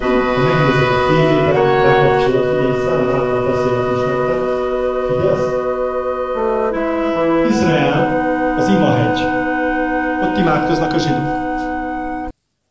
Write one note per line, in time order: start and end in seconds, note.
0.00 0.77 B2
0.00 6.71 F#4
0.00 1.54 B4
0.00 1.13 D#5
0.77 1.54 B3
1.16 1.51 E5
1.51 2.30 A#3
1.51 2.30 C#5
1.51 2.28 F#5
2.30 6.34 B3
2.30 12.30 B4
2.30 6.73 D#5
6.34 6.73 A3
6.71 7.12 G#3
6.71 7.86 E4
6.71 7.49 E5
7.13 7.51 E3
7.49 12.31 B3
7.49 12.30 F#5
7.88 12.30 D#4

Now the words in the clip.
ha megnézed a tévében, bekapcsolod, figyelj, szellem által beszélek most nektek, figyelsz? Izrael az imahegy. Ott imádkoznak a zsidók.